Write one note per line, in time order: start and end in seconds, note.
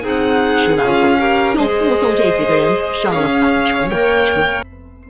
0.00 0.80 C4
0.00 0.77 D#4
0.00 1.18 G#4
0.08 0.77 F#5
0.77 1.58 C#4
0.77 1.54 F5
0.83 1.18 F4
1.18 1.56 G4
1.18 1.57 A#4
1.56 3.12 G#3
1.56 3.86 G#4
1.56 3.10 C5
1.56 3.11 D#5
3.11 3.91 C#4
3.11 4.63 C#5
3.11 3.88 F5
3.90 4.63 A#3
3.90 4.63 A#4
3.90 4.63 G5